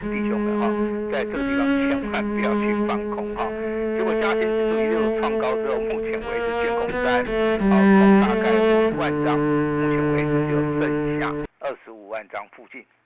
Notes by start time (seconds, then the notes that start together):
0.02 G#3
1.34 C#4
2.02 G#3
3.36 A3
6.21 A#3
6.91 B3
7.26 A3
7.59 G3
8.25 A3
8.92 D3